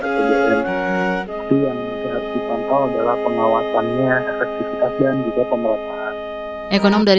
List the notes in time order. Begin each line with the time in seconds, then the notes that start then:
0.00 C#4 G#4 F5
0.62 F#3 A#4 F#5
1.25 G#3 C4 G#4 D#5
6.72 G3 A#4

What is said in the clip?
APBN. Tapi yang mungkin harus dipantau adalah pengawasannya, efektivitas dan juga pemerataan. Ekonom dari